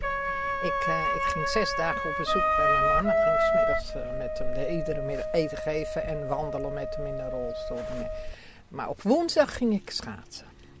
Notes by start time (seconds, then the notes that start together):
0.02 C#5
2.26 D#5
3.04 E5
3.80 D#5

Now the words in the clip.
Ik, eh, ik ging zes dagen op bezoek bij mijn man. Dan ging ik smiddags eh, met hem de, iedere middag eten geven en wandelen met hem in de rolstoel. Maar op woensdag ging ik schaatsen.